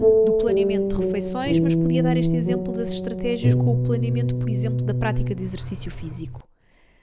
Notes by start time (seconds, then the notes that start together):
0.00 A3
0.47 G3
0.96 F#3
1.46 E3
2.44 F#3
3.42 B2